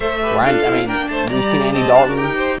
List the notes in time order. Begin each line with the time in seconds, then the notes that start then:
0.00 A3 A4 C5 E5
0.22 G4 B4
0.42 D4 F4 A4 F5
0.66 C4 E4
0.84 A#3 D4 A#4 G5
1.08 A3 C5 A5
1.28 G3 G4 D5 A#5
1.72 C4 D#5 A5
1.95 D4 F5
2.07 F#4 A#4
2.15 D#4 G4 G5
2.36 C5